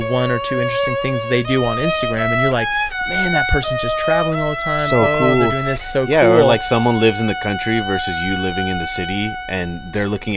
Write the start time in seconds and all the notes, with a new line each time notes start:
0.00 C#5
1.44 D#5
2.17 E5
2.56 G#5
2.90 F#5
3.63 D#5
4.34 E5
5.80 F#5